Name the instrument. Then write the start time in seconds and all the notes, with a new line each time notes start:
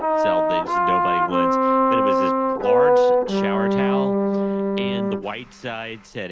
trombone
0.00 D#4
0.66 F4
1.29 C4
2.61 B3
3.27 G3